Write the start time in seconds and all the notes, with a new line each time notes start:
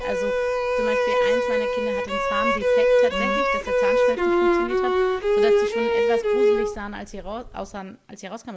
0.00 B4
2.08 C#5
2.60 B4
3.10 C#5
3.66 B4
4.17 F4
4.69 F#4
5.21 G#4
5.71 A#4
6.22 G#4